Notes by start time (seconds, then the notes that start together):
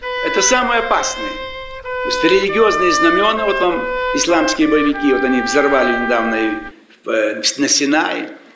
0.02 B4
0.60 C5
1.83 B4
2.48 D5
3.36 C5
3.68 B4
4.26 C5
4.61 D5
4.92 G4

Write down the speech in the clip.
это самые опасные. То есть религиозные знамена, вот вам исламские боевики, вот они взорвали недавно э, на Синае.